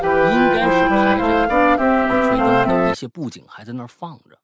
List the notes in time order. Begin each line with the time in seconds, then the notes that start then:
0.00 E3 G4 B4 G5
0.32 F4
0.59 F3 E4 C5
0.88 G3 B4
1.17 A3 C5 F5
1.48 B3 D4 D5
1.77 C4 G4 E5
2.08 B3
2.37 A3 C5 F5
2.64 F3 A4 E5